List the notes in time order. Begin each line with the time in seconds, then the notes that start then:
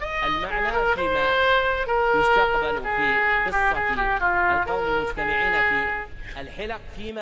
0.00 D#5
0.50 G#4
0.72 A#4
0.96 C5
1.86 A#4
2.83 G#4
3.51 G4
3.74 G#4
3.96 G4
4.20 F4
4.66 A#4
5.16 G#4